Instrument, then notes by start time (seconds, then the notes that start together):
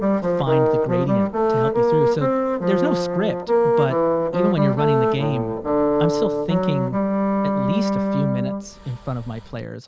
bassoon
0.00 G3
0.21 F3
0.44 D#3
0.87 F3
1.07 G3
1.32 A3
1.73 A#3
2.19 C4
2.59 F3
3.46 A#3
3.88 E3
4.32 F3
4.56 G3
4.76 A3
5.17 A2
5.63 D3
6.47 F#3
6.91 G3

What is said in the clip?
find the gradient to help you through. So there's no script, but even when you're running the game, I'm still thinking at least a few minutes in front of my players